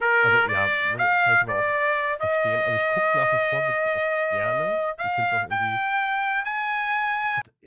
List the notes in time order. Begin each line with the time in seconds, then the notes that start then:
0.00 A#4
0.47 D5
0.98 F5
1.47 D5
2.19 D#5
4.98 F5
5.49 G5
6.45 G#5